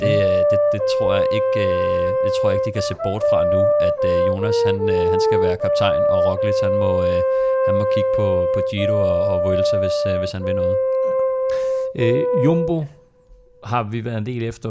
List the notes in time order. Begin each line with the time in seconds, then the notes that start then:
0.00 D5
0.78 C5
2.75 D5
2.98 E5
3.19 D5
3.97 C5
4.38 A#4
4.78 A4
5.60 D5
6.36 C5
8.76 D5
10.39 C5
11.96 B4